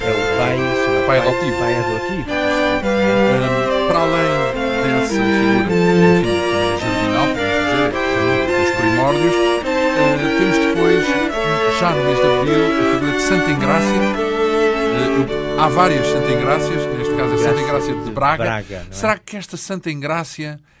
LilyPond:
<<
  \new Staff \with { instrumentName = "violin" } { \time 4/4 \tempo 4 = 106 f''4 g''4 a''2 | g''4 f''4 e''8 d''8 e''4 | f''4 g''4 a''4 ais''4 | a''8 g''8 f''4 g''4 a''4 |
ais''4 a''4 g''4 fis''4 | e''4 d''4 e''4 fis''4 | e''8 fis''16 g''16 e''2 d''4~ | d''2 a'2 | }
  \new Staff \with { instrumentName = "violin" } { \time 4/4 c''1 | d''4 b'4 c''2~ | c''4 ais'4 a'4 d''4 | dis''4 d''4 c''2 |
d''4 c''4 ais'4 a'8 b'8 | cis''4 b'4 a'8 g'8 fis'4 | b'4 a'4. g'8 fis'4~ | fis'1 | }
  \new Staff \with { instrumentName = "viola" } { \time 4/4 a'4 g'4 f'2 | d'4 g'2. | c'4 e'4 f'2 | dis'4 ais'8 gis'8 g'4 f'8 e'8 |
f'4 dis'4 e'4 fis'8 cis'16 e16 | a'4 fis'4 e'4 d'4~ | d'2 cis'4 a4~ | a2 d'2 | }
  \new Staff \with { instrumentName = "cello" } { \time 4/4 f'8 e'4. f'2 | b4 g4 c'4 ais4 | a4 g4 f4 ais4 | c'4 d'4 e'4 f'4 |
ais4 c'4 cis'4 d'4 | a4 b4 cis'4 d'4 | g4 a2 d4~ | d1 | }
>>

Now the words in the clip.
É o pai chamado pai, pai, adotivo. pai adotivo de Jesus, não é? Um, para além dessa figura que, enfim, também é germinal, podemos dizer, é, é sim, é do, dos primórdios, uh, temos depois, já no mês de Abril, a figura de Santa Engrácia. Uh, eu, há várias Santa Engrácias, neste Santa caso é Santa Engrácia de, de Braga. Braga é? Será que esta Santa Engrácia